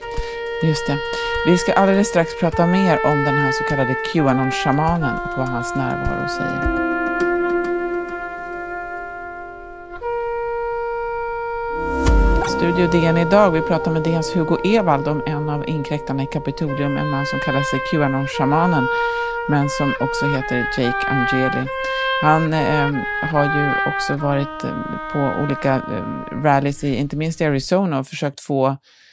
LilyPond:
\new Staff \with { instrumentName = "oboe" } { \time 4/4 \tempo 4 = 72 ais'2. a'4~ | a'4 g'4 f'2~ | f'1 | ais'1~ |
ais'1 | c''2 ais'4. c''8 | ais'8 gis'8 g'4 c''4 ais'8 gis'8 | g'4 dis'2. | }